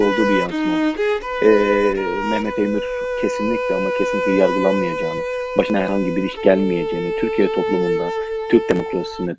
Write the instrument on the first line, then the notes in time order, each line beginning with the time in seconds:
violin
0.00 B4
0.50 D#4
0.96 G#4
1.21 B4
1.95 A#4
2.44 B4
6.35 A4